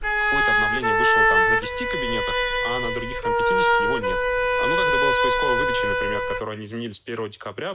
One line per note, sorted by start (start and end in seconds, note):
0.02 0.81 G#4
0.81 1.61 A4
1.61 3.21 B4
3.23 4.02 A#4
4.02 6.41 B4